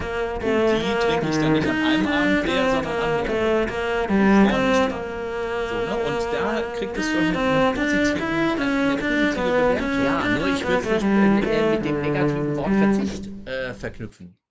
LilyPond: \new Staff \with { instrumentName = "cello" } { \time 4/4 \tempo 4 = 147 ais4 a4 ais4 dis4 | dis'4 d'4 c'4 ais4 | a4 ais4 g4 c'4 | ais1~ |
ais4 dis'4 c'4 d'4 | e'4 cis'4 d'4 b4 | cis'4 d'8 cis'8 b8 a8 g4 | a4 d2 g4 | }